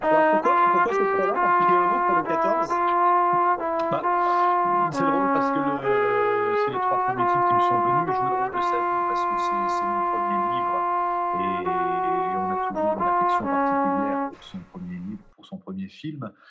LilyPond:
\new Staff \with { instrumentName = "trombone" } { \time 4/4 \tempo 4 = 134 dis'4 f'4 g'4 f'4~ | f'4 e'4 f'2 | e'4 f'2 cis'4~ | cis'4 gis'2 fis'4 |
f'2 fis'4 f'4~ | f'1~ | f'2 fis'2~ | fis'8 dis'8 f'4 cis'2 | }